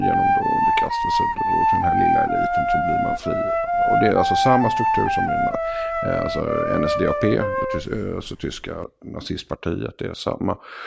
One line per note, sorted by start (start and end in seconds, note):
0.00 0.41 G5
0.41 0.87 A5
0.88 1.34 A#5
1.36 1.82 A5
1.82 2.27 G5
2.27 3.19 F5
3.22 3.65 E5
3.65 4.12 F5
4.14 4.60 G5
4.60 5.06 A5
5.06 5.27 G5
5.27 5.50 F5
5.50 6.43 E5
6.45 7.37 D5
7.38 7.84 C5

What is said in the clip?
genom då underkastelse då till den här lilla eliten så blir man fri. Och det är alltså samma struktur som i eh, alltså NSDAP, det eh, alltså tyska nazistpartiet, det är samma